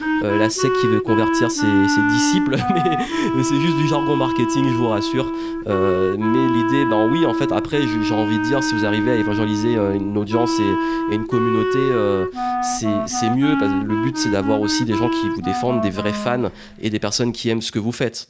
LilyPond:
\new Staff \with { instrumentName = "clarinet" } { \time 4/4 \tempo 4 = 117 dis'8 e'8 fis'4 e'4 d'4~ | d'4 b4 e'2~ | e'2. fis'4 | e'2. dis'4~ |
dis'1 | e'2 fis'2 | b4 a8 b8 cis'4 e'8 dis'8 | cis'8 dis'8 e'4 b8 a8 gis4 | }